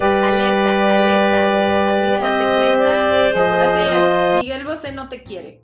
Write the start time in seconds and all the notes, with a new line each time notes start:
0.00 G3 G4 B4 D5
2.20 C4 C5 D#5
2.78 D5
3.31 F3 G#4 D#5
3.89 F4